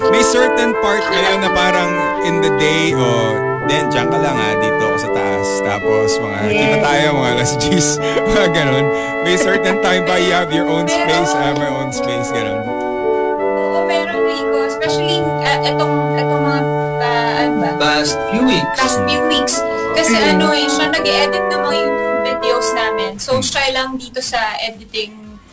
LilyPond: <<
  \new Staff \with { instrumentName = "trumpet" } { \time 4/4 \tempo 4 = 83 a'8 b'8 c''4 d''8 c''8 b'4 | a'2 d''4 e''4~ | e''4 fis''2 e''4~ | e''2~ e''8 fis''8 e''8 fis''8~ |
fis''2~ fis''8 e''4.~ | e''8 fis''2.~ fis''8~ | fis''4 g''8 a''8 d''4 e''4 | fis''4 d''4 e''4 c''4 | }
  \new Staff \with { instrumentName = "horn" } { \time 4/4 e'4 a'2 g'4~ | g'4 fis'8 g'8 a'4 b'4 | a'1~ | a'1~ |
a'8 cis''4 fis'4 b'4 a'8~ | a'1~ | a'2 b'4 a'4~ | a'4 b'2 a'4 | }
  \new Staff \with { instrumentName = "trombone" } { \time 4/4 c'8 d'8 e'4 d'2 | e'4 d'2. | cis'4 d'2 cis'4~ | cis'2~ cis'8 d'4.~ |
d'8 cis'4 d'2 cis'8~ | cis'8 d'2.~ d'8~ | d'4 e'4 fis'4 e'4 | d'8 cis'8 g'8 fis'8 e'2 | }
  \new Staff \with { instrumentName = "tuba" } { \time 4/4 a4. g8 fis4 g4 | c4 d8 e8 fis4 g4 | a4 d8 e8 fis8 d8 a4~ | a2~ a8 d'4. |
cis'8 b8 ais8 b8 a8 g4 a8~ | a8 d2.~ d8 | d'4 cis'4 b4 cis'4 | d'4 g4 gis4 a4 | }
>>